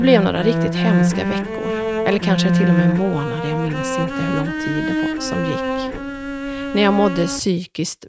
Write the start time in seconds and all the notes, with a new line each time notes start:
0.00 F3
0.39 E3
0.74 F3
1.13 G3
1.44 A3
2.21 F3
2.97 A#3
3.71 C4
4.08 C#4
4.45 D#4
5.16 C4
5.95 C#4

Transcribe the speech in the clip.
blev några riktigt hemska veckor, eller kanske till och med månader, jag minns inte hur lång tid det var som gick. När jag mådde psykiskt